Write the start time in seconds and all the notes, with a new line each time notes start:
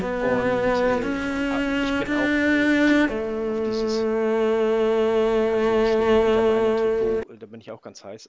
0.00 B3
1.02 C#4
2.06 D4
3.08 A3